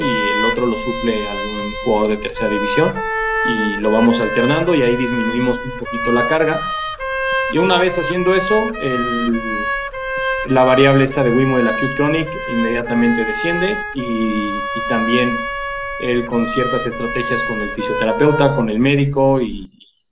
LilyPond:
\new Staff \with { instrumentName = "oboe" } { \time 4/4 \tempo 4 = 103 b'4 c''2. | b'4 a'4. b'8 c''4 | b'2 cis''4 dis''4 | c''4 ais'8 c''8 cis''4 dis''4 |
cis''4 c''4 dis''4 cis''4~ | cis''4 c''4 gis'2 | cis''1 | dis''4 cis''4. b'8 ais'4 | }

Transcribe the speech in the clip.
y el otro lo suple algún jugador de tercera división y lo vamos alternando y ahí disminuimos un poquito la carga. Y una vez haciendo eso, el, la variable esta de Wimo del Acute Chronic inmediatamente desciende y, y también él con ciertas estrategias con el fisioterapeuta, con el médico y,